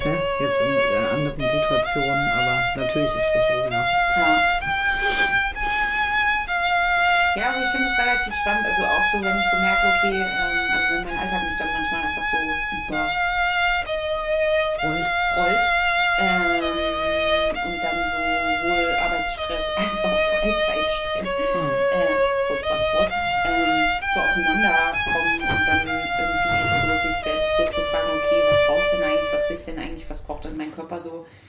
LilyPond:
\new Staff \with { instrumentName = "violin" } { \time 4/4 \tempo 4 = 65 cis''4. dis''8 f''4 dis''4 | f''4 g''4 gis''4 f''4 | fis''4 gis''4 f''4 fis''4 | gis''2 f''4 dis''4 |
f''2 dis''4 f''4~ | f''4 dis''2 cis''4~ | cis''8 dis''8 f''4 g''4 gis''8 g''8 | f''4. dis''8 d''2 | }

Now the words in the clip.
ne, jetzt in, in anderen Situationen, aber natürlich ist das so, ja. Ja. Ja, aber ich finde es relativ spannend. Also auch so, wenn ich so merke, okay, ähm, also wenn mein Alltag mich dann manchmal einfach so überrollt Rollt. ähm, und dann sowohl Arbeitsstress als auch Freizeitstress, äh, furchtbares Wort, ähm, so aufeinander kommen und dann irgendwie so sich selbst so zu fragen, okay, was brauche ich denn eigentlich, was will ich denn eigentlich, was braucht denn mein Körper so?